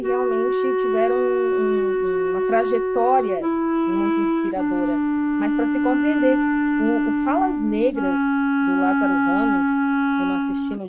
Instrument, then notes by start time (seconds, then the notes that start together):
clarinet
0.00 F#4
3.40 E4
4.55 D4
7.92 C#4